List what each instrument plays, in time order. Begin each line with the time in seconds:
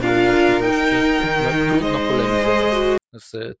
0.00 cello D4, viola F4, violin A#4 F5
0.60 cello D#4, viola D#4, violin G5
1.22 cello D#3
1.80 cello G#3, violin C5 D#5
2.42 viola G#4
2.72 viola F#4